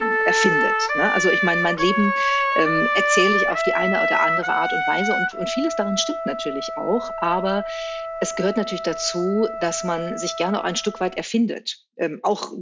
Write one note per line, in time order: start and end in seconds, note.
0.00 0.88 A4
0.88 1.76 D5
1.77 2.64 C#5
2.64 3.53 D5
3.53 4.42 E5
4.42 5.30 F#5
5.30 11.26 E5